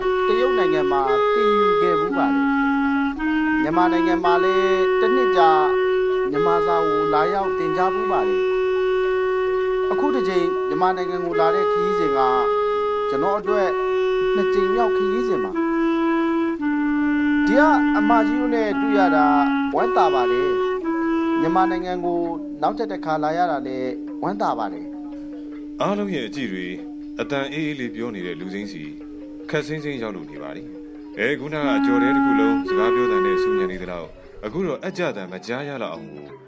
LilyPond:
\new Staff \with { instrumentName = "clarinet" } { \time 4/4 \tempo 4 = 57 fis'4 gis'4 cis'4 dis'8 e'8 | fis'2 gis'4 fis'4~ | fis'2~ fis'8. gis'4~ gis'16~ | gis'8. fis'2 e'4 d'16~ |
d'4.~ d'16 cis'4 fis'4 e'16~ | e'8. d'2.~ d'16~ | d'1~ | d'2 cis'4 fis'4 | }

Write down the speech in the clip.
တရုတ်နိုင်ငံမှာသင်ယူခဲ့ဘူးပါတယ်မြန်မာနိုင်ငံမှာလည်းတစ်နှစ်ကြာမြန်မာစာကိုလာရောက်သင်ကြားဘူးပါတယ်အခုတစ်ချိန်မြန်မာနိုင်ငံကိုလာတဲ့ခရီးစဉ်ကကျွန်တော်အတွက်နှစ်ကြိမ်မြောက်ခရီးစဉ်ပါဒီကအမကြီးတို့နဲ့တွေ့ရတာဝမ်းသာပါတယ်မြန်မာနိုင်ငံကိုနောက်ထပ်တစ်ခါလာရတာလည်းဝမ်းသာပါတယ်အားလုံးရဲ့အကြည့်တွေအတန်အေးအေးလေးပြောနေတဲ့လူစိမ့်စီခက်ဆင်းဆင်းရောက်လို့နေပါလေအဲခုနကအကြော်တဲတစ်ခုလုံးစကားပြောတဲ့နဲ့ဆူညံနေသလောက်အခုတော့အကြတန်မကြားရလောက်အောင်ကို